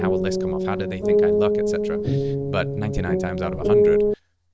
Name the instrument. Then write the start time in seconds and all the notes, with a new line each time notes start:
tuba
0.00 F#3
1.01 G#3
2.06 C#3
3.07 F#3
3.63 G#3